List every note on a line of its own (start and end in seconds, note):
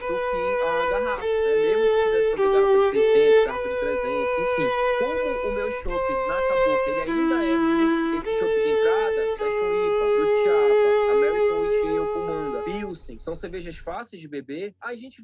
0.00 1.18 B4
1.21 2.36 A4
2.36 2.94 G4
2.94 3.48 A4
3.48 5.83 B4
5.89 7.06 C5
7.06 8.24 E4
8.24 9.37 A4
9.37 12.90 G#4